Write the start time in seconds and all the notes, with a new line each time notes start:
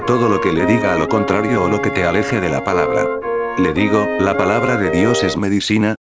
0.00 A#3 F4 A#4 C#5
0.55 C4 D#4 G#4 D#5
1.07 C#4 F5
1.61 C#3
2.14 C#4
2.41 A#4
2.68 A3 C4 C5
3.21 A#3 F4 A#4 C#5
3.75 C4 D#4 G#4 D#5
4.31 C#4 F5
4.55 C4
4.81 A#3 G4 D#5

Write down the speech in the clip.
todo lo que le diga a lo contrario o lo que te aleje de la palabra. Le digo, la palabra de Dios es medicina,